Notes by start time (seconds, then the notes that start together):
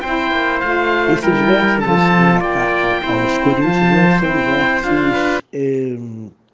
0.00 C4 E4 C5 G5
0.31 A#3
0.59 A3 F4 F5
1.19 G3 E4 A#4 G5
1.79 F4 A4 A5
1.85 F3
2.40 A#3 D5 G5
3.00 C4 E4 C5
3.60 F3 F4 A5
4.22 C4 E4 G5
4.81 D4 F4 F5
5.12 B4